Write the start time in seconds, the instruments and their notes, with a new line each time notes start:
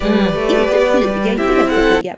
0.00 cello G3, viola G4, violin B4 D5
0.34 cello A3
0.68 cello B3
1.04 cello G3
1.36 cello C4, viola E4, violin G4 E5
1.69 violin A4 F#5